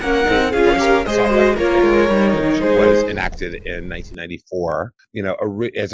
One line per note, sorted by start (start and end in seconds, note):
0.00 0.26 A#3
0.00 0.23 C#4
0.00 0.50 A#4
0.00 0.52 F#5
0.23 0.53 C4
0.23 0.50 D#4
0.50 1.05 C#4
0.50 0.77 F4
0.50 0.76 G#4
0.50 1.04 F5
0.77 1.03 G4
0.77 1.06 A#4
1.04 1.56 G#3
1.04 1.29 G#4
1.04 1.55 C5
1.04 1.57 D#5
1.29 1.55 F#4
1.55 1.82 A#3
1.55 2.10 F4
1.55 2.59 A#4
1.55 2.60 C#5
1.82 2.08 G#3
2.08 2.33 G3
2.08 3.15 D#4
2.33 2.59 D#3
2.60 3.15 G#3
2.60 3.12 G#4
2.60 3.12 C5